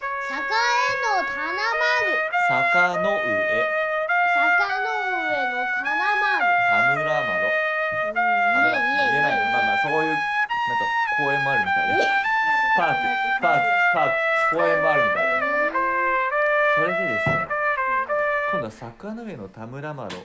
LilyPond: \new Staff \with { instrumentName = "trumpet" } { \time 4/4 \tempo 4 = 103 cis''2. dis''4 | f''4 dis''2 f''4 | fis''2 gis''4 f''4 | dis''2 f''4 gis''4 |
g''4 gis''4 ais''4 gis''4 | g''4 a''4 g''4 f''4 | e''4 d''4 e''8 d''8 c''4 | d''4 e''4 d''8 c''8 d''4 | }